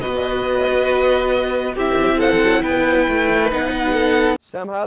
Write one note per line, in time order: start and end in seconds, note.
0.00 1.76 B3
0.00 1.75 F#4
0.00 1.74 B4
0.00 1.74 D#5
1.74 2.63 C4
1.74 3.50 E4
1.74 2.18 G4
1.74 2.19 E5
2.18 2.61 A4
2.18 2.62 F#5
2.62 3.07 B3
2.62 3.93 B4
2.62 3.49 G5
3.08 3.51 A3
3.50 4.36 B3
3.50 4.36 D#4
3.50 4.36 F#5
3.93 4.36 A4